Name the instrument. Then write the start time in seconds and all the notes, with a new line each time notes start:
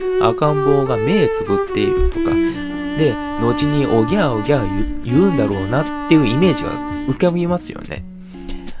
viola
0.00 F#4
0.43 G4
0.86 A4
1.46 G4
1.68 F#4
2.14 E4
2.54 D4
5.07 C#4
5.52 D4